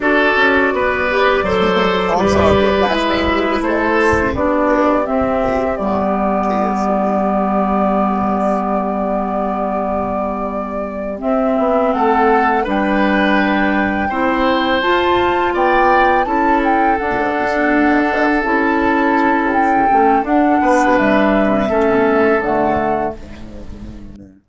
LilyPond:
<<
  \new Staff \with { instrumentName = "flute" } { \time 4/4 \tempo 4 = 83 d''1 | e''4 c''4 d''4 e''4 | d''1~ | d''2.~ d''8 e''8~ |
e''8 fis''4 g''2~ g''8~ | g''8 a''4 g''4 a''8 g''8 fis''8~ | fis''4. a''4. g''4 | fis''4 e''2 fis''4 | }
  \new Staff \with { instrumentName = "oboe" } { \time 4/4 a'4 b'4 c''4 b'4~ | b'4 a'4 g'2~ | g'1~ | g'1~ |
g'8 a'4 b'2 c''8~ | c''4. d''4 a'4.~ | a'1~ | a'8 b'4. a'2 | }
  \new Staff \with { instrumentName = "clarinet" } { \time 4/4 fis'4. g'8 a'4 g'4 | e'2 d'4 c'4 | b1~ | b2.~ b8 c'8~ |
c'4. d'2 e'8~ | e'8 f'2 e'4 d'8~ | d'4. e'2 cis'8 | d'2 cis'4 a4 | }
  \new Staff \with { instrumentName = "bassoon" } { \time 4/4 d'8 cis'8 b4 fis4 g4 | gis4 a4 b4 c'4 | g1~ | g2.~ g8 c'8 |
b8 a4 g2 c'8~ | c'8 f'4 b4 cis'4 d'8~ | d'4. cis'2 a8 | d'8 b8 g4 a4 d4 | }
>>